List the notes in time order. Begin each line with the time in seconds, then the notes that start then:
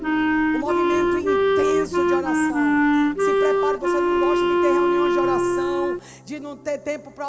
0.00 D#4
0.65 F4
1.23 G4
1.91 F4
2.22 D#4
2.51 D4
3.15 G4
3.81 F4